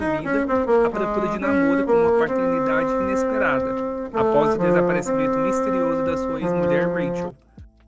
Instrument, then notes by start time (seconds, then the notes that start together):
bassoon
0.00 D#4
0.24 C#4
0.47 C4
0.66 A#3
0.92 G#3
1.40 C#4
1.86 A#3
2.26 C4
4.13 A3
4.57 F3
5.04 C4
6.40 F3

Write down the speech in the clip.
vida à procura de namoro com uma paternidade inesperada, após o desaparecimento misterioso da sua ex-mulher Rachel.